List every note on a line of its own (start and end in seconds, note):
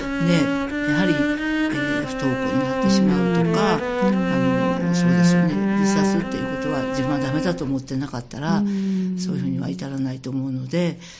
0.00 0.69 C#4
0.70 1.38 D4
1.38 1.72 D#4
1.73 2.03 D4
2.03 3.07 C4
3.12 3.45 A#3
3.45 3.78 A3
3.78 4.13 B3
4.13 4.81 C4
4.81 5.50 F3
5.51 6.20 G3
6.22 7.60 C4